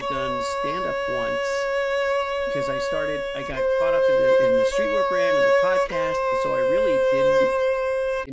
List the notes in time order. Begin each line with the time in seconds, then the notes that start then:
0.00 C#5
3.55 C5
4.71 C#5
5.90 C5